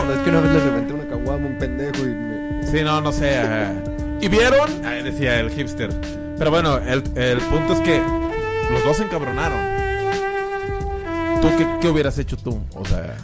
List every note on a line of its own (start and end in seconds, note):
0.00 0.89 C#4
0.89 7.35 D4
7.39 8.30 E4
8.30 9.21 A4
9.21 11.04 G4
11.04 11.97 E4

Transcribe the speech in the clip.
algo. Es que una vez le reventé una caguama un pendejo y me... Sí, no, no sé. ¿Y vieron? Ah, decía el hipster. Pero bueno, el, el punto es que los dos se encabronaron. ¿Tú qué, qué hubieras hecho tú? O sea.